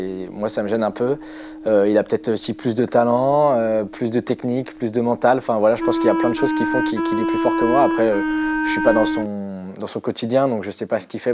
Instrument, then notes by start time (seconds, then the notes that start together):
clarinet
0.00 D#4
5.77 E4
6.35 D#4
6.93 E4
8.08 D#4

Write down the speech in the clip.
moi, ça me gêne un peu. Euh, il a peut-être aussi plus de talent, euh, plus de technique, plus de mental. Enfin, voilà, je pense qu'il y a plein de choses qui font qu'il est plus fort que moi. Après, euh, je suis pas dans son, dans son quotidien, donc je sais pas ce qu'il fait